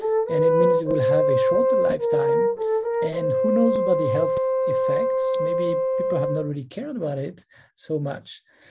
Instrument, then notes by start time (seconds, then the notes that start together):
horn
0.00 A4
0.26 B4
0.85 C5
1.99 A#4
2.57 A4
2.83 A#4
3.12 C5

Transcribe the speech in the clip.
and it means it will have a shorter lifetime. And who knows about the health effects? Maybe people have not really cared about it so much.